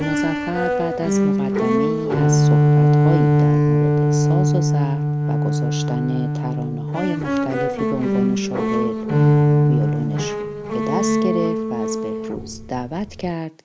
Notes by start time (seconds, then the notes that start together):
0.00 D4
0.53 B3
1.02 G3
1.58 A3
2.13 D3
6.94 D4
7.23 C#4
7.51 B3
7.77 A3
8.01 G3
8.58 A3
9.10 D3
10.17 G#3
10.69 A3